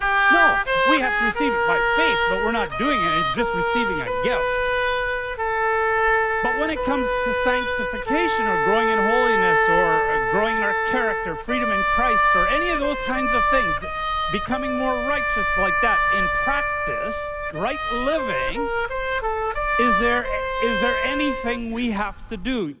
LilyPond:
\new Staff \with { instrumentName = "oboe" } { \time 4/4 \tempo 4 = 89 g'4 c''8 gis'8 ais'2 | dis''4 ais'4 b'2 | a'2 b'2 | a'1~ |
a'4 d''2 c''8 d''8~ | d''8 dis''4 d''2~ d''8~ | d''2 dis''4 c''8 ais'8 | c''8 a'8 d''4 c''2 | }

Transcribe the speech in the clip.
no. We have to receive it by faith, but we're not doing it. It's just receiving a gift. But when it comes to sanctification or growing in holiness or growing in our character, freedom in Christ, or any of those kinds of things, becoming more righteous like that in practice, right living, is there, is there anything we have to do?